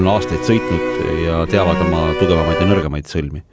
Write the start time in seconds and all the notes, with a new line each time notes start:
0.00 B2 D#4 F#4 B4
1.46 F#3 F#4 A#4 C#5
1.92 B3 B4 D5
2.40 G4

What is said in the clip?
on aastaid sõitnud ja teavad oma tugevamaid ja nõrgemaid sõlmi.